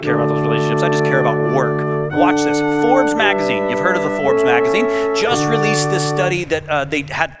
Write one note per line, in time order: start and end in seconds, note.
0.00 2.11 D3
0.00 2.12 A3
0.00 2.11 F#4
0.00 2.10 D5
2.10 3.16 D4
2.10 4.22 D4
2.10 3.18 A4
2.10 3.15 F#5
3.16 4.21 G3
3.16 4.25 B4
3.16 5.25 E5
4.21 5.27 A3
4.21 5.27 C#4
4.21 6.35 A4
5.25 6.35 D3
5.25 6.35 F#4
5.25 6.31 D5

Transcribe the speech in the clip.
care about those relationships. I just care about work. Watch this. Forbes magazine, you've heard of the Forbes magazine, just released this study that uh, they had